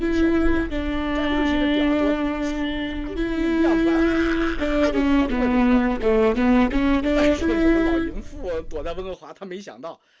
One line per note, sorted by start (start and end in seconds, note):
0.00 0.70 E4
0.70 3.16 D4
3.16 4.57 E4
4.59 4.93 D4
4.93 5.28 C#4
5.29 6.00 B3
6.02 6.35 A3
6.35 6.70 B3
6.71 7.02 C#4
7.02 7.38 D4
7.40 8.11 E4